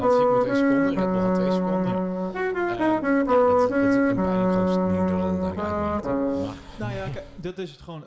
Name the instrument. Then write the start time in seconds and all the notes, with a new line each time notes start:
bassoon
0.00 B3
0.46 C#4
0.95 F#3
2.33 F#4
2.53 F4
2.79 D#4
3.01 C#4
3.26 B3
3.69 C#4
4.16 F#3
5.55 G#3
6.02 C#3